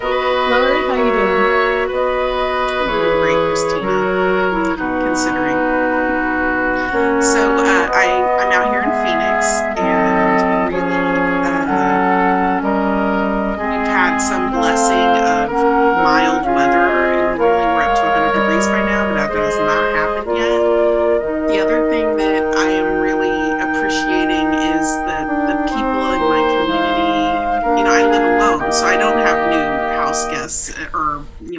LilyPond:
<<
  \new Staff \with { instrumentName = "flute" } { \time 4/4 \tempo 4 = 63 dis''4 e''4 dis''4 cis''4~ | cis''4 b'2~ b'16 cis''8.~ | cis''16 dis''4 e''4 dis''4 cis''8.~ | cis''16 fis''4 dis''2 f''8.~ |
f''16 fis''4 f''8 dis''8 f''4 dis''8.~ | dis''4~ dis''16 d''4 dis''4 g''8.~ | g''1 | f''2 dis''2 | }
  \new Staff \with { instrumentName = "oboe" } { \time 4/4 b'4 cis''4 b'2 | ais'4 fis'2.~ | fis'4~ fis'16 gis'4 a'4 gis'8.~ | gis'16 a'4 ais'4 gis'4 c''8.~ |
c''16 ais'4 gis'4 cis''4.~ cis''16~ | cis''16 c''4 ais'2~ ais'8.~ | ais'2. c''4~ | c''4 ais'8 gis'8 g'2 | }
  \new Staff \with { instrumentName = "clarinet" } { \time 4/4 fis'2. gis'4 | fis'8. e'16 dis'2~ dis'16 cis'8.~ | cis'16 b2 c'4 cis'8.~ | cis'2~ cis'16 c'4.~ c'16~ |
c'16 cis'8 dis'8 f'4 ais'4.~ ais'16~ | ais'16 gis'4 f'4 dis'4.~ dis'16~ | dis'1~ | dis'4 d'4 ais2 | }
  \new Staff \with { instrumentName = "bassoon" } { \time 4/4 b4 ais4 b4 e4 | fis4 b,2~ b,16 ais8.~ | ais16 b4 gis4 fis4 f8.~ | f16 fis4 g4 gis4 a8.~ |
a16 ais8 c'8 cis'8 c'8 ais8 gis8 g8.~ | g16 gis4 ais4 dis4.~ dis16~ | dis4~ dis16 dis'4~ dis'16 d'8 c'8 ais8 | gis4 ais4 dis2 | }
>>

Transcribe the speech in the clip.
Lori, how you doing? I'm doing great, Christina. Considering. so uh, I I'm out here in Phoenix and really uh, we've had some blessing of mild weather. Normally we're up to 100 degrees by now, but that has not happened yet. The other thing that I am really appreciating is that the people in my community, you know, I live alone, so I don't have new house guests eh, or you